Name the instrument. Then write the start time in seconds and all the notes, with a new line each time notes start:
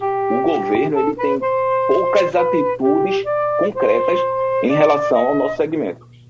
saxophone
0.00 G4
0.92 A4
1.16 B4
1.40 C5
2.34 B4
2.78 G4
3.23 D5
3.74 C5
4.67 D5
5.12 D#5